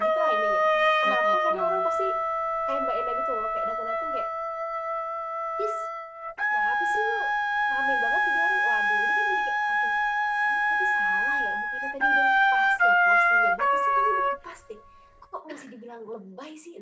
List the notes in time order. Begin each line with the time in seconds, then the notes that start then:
0.00 D#5
1.57 E5
6.37 G#5
12.00 G5
12.79 F5
13.59 C#5